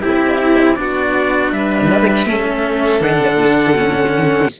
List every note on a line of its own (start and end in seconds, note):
0.00 0.78 C4
0.00 0.75 E4
0.00 0.79 E4
0.00 0.75 G4
0.75 1.51 B3
0.75 2.26 D4
0.75 1.54 F#4
0.75 1.50 D5
1.51 2.26 G3
1.51 2.27 B4
1.51 3.02 E5
2.27 3.02 A3
2.27 3.00 C#4
2.27 4.49 A4
3.00 4.49 D3
3.00 3.75 D4
3.00 4.49 F#5
3.76 4.49 C#4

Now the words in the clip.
work-life balance. Another key trend that we see is the increase